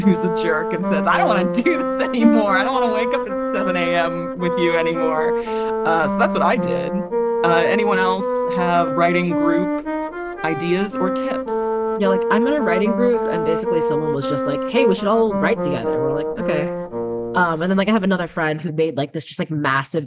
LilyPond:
\new Staff \with { instrumentName = "bassoon" } { \time 4/4 \tempo 4 = 110 a4. g8 f4 c'4 | d'8 c'8 b4 c'2 | b4 c'8 ais8 a4 g4 | f4 ais2 b4 |
c'4 d'4 dis'8 f'8 g'4 | c'4 a4 ais4 a8 g8 | a4 ais4 c'4 ais8 gis8 | g8 f8 dis4 f4 ais,4 | }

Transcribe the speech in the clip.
who's a jerk and says, I don't want to do this anymore. I don't want to wake up at 7 a.m. with you anymore. Uh, so that's what I did. Uh, anyone else have writing group ideas or tips? Yeah, like I'm in a writing group, and basically someone was just like, "Hey, we should all write together." We're like, "Okay." Um, and then like I have another friend who made like this just like massive